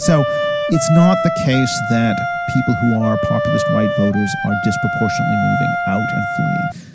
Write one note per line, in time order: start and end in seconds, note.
0.00 0.72 D5
0.72 1.47 E5
1.51 2.99 F5
2.99 4.11 D5
4.11 4.48 G5
4.48 6.72 F5